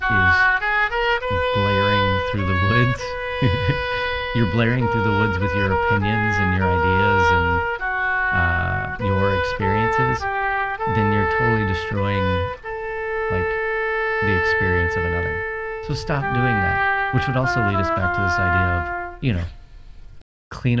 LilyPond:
\new Staff \with { instrumentName = "oboe" } { \time 4/4 \tempo 4 = 100 fis'4 gis'8 ais'8 b'2 | cis''4 b'2. | ais'4 b'8 ais'8 gis'4 ais'4~ | ais'4 fis'2 b'4 |
a'4 g'4 a'2 | b'4 a'2.~ | a'2. g'4~ | g'4 f'8 e'8 f'2 | }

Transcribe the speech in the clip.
is blaring through the woods, you're blaring through the woods with your opinions and your ideas and uh, your experiences, then you're totally destroying like the experience of another. So stop doing that, which would also lead us back to this idea of, you know, clean